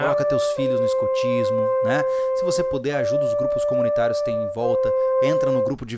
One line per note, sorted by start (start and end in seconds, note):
0.00 0.57 D5
0.57 2.85 C5
2.89 4.60 D5
4.60 5.73 C5